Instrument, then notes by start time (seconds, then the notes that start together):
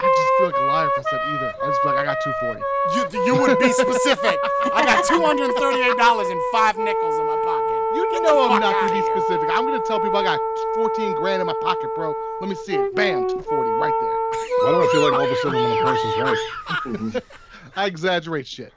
saxophone
0.01 C5
0.50 C#5
1.03 D#5
1.56 C#5
2.05 D#5
2.57 C#5
3.13 B4
4.14 C#5
5.15 B4
6.74 A4
12.65 G4
12.89 F#4
13.45 A4
14.47 B4
15.49 A4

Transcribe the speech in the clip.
I just feel like a liar if I said either. I just be like I got 240. You, you would be specific. I got $238 and five nickels in my pocket. You Get know I'm not gonna be here. specific. I'm gonna tell people I got 14 grand in my pocket, bro. Let me see it. Bam, 240 right there. Why do I feel like all of a sudden I'm on the person's is right? I exaggerate shit.